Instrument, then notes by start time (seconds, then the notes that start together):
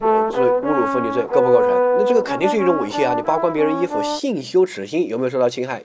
trombone
0.00 A3
0.34 B3
0.62 C#4
1.30 B3
2.25 C#4
2.40 D4
2.57 C#4
2.92 D4
3.24 E4
3.56 C#4
3.88 D4